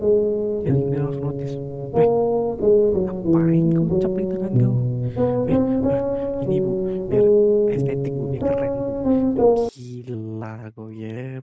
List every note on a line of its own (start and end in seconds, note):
0.00 0.65 G#3
0.67 1.93 C#3
1.93 2.57 A#3
2.61 2.93 G#3
2.93 3.24 F#3
3.24 3.88 E3
3.89 4.52 F#3
4.52 5.16 B2
5.16 5.48 B3
5.50 5.82 C4
5.82 6.45 C#4
6.45 7.10 F#3
7.10 7.74 G#3
7.74 8.39 C#3
8.40 9.04 C#4
9.04 9.36 C4
9.38 9.69 A#3